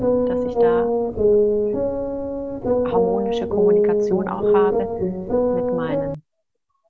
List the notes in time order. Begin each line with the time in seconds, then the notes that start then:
0.00 B3
0.54 A#3
1.17 G#3
1.73 C#4
2.64 B3
2.91 A#3
3.51 G#3
4.09 F#3
4.41 G#3
4.71 A#3
4.99 F#3
5.29 B3
5.89 C#4